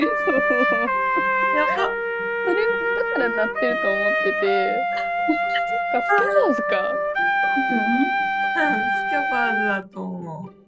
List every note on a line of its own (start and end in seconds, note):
0.00 0.86 D5
0.86 1.76 C5
1.77 3.55 A#4
3.55 4.45 D#5
4.45 6.24 F5
6.25 7.14 D5
7.14 9.83 G5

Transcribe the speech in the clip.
そう。やば。それだからなってると思ってて。そっか、スキャバーズか。多分うん、スキャバーズだと思う。